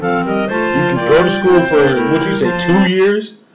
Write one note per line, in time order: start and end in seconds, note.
0.00 0.24 F3
0.00 0.48 C4
0.00 0.24 A4
0.00 0.25 F5
0.24 0.48 G3
0.24 0.47 A#4
0.24 0.49 D#5
0.47 0.74 A3
0.47 1.43 F4
0.47 0.95 C5
0.47 0.95 A5
0.74 0.96 F3
0.95 1.20 A#3
0.95 1.44 D5
0.95 2.40 G5
1.20 1.44 G3
1.43 1.71 C4
1.43 1.68 E4
1.43 1.94 C5
1.69 1.94 A#3
1.69 1.93 D4
1.93 2.18 A3
1.93 2.41 E4
1.93 2.42 A#4
2.22 2.43 G3
2.41 2.87 F3
2.41 2.65 F4
2.41 2.87 C5
2.41 2.87 A5
2.66 2.87 C4